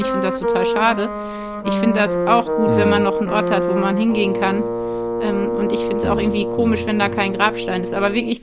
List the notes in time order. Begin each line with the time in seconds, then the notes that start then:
0.00 C4
0.41 A#3
0.83 G#3
1.63 G3
2.03 F3
2.43 D#3
3.24 F3
4.07 A#2